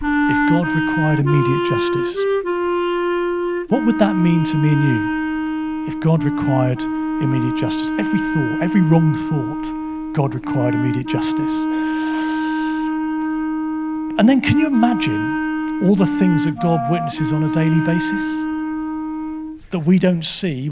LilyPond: \new Staff \with { instrumentName = "clarinet" } { \time 4/4 \tempo 4 = 98 d'4 dis'4 f'4. g'8 | f'2 dis'2~ | dis'2 d'4 dis'4~ | dis'1~ |
dis'4 d'4 dis'2~ | dis'2.~ dis'8 d'8 | dis'2 d'4 ais4 | dis'1 | }